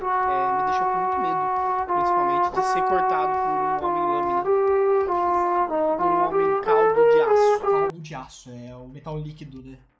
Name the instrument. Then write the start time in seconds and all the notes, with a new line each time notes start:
trombone
0.00 F#4
1.87 F4
2.55 F#4
3.81 F4
4.44 G4
5.07 F4
5.69 D#4
5.98 F4
6.30 G4
6.66 A4
6.95 A#4
7.26 G#4
7.62 G4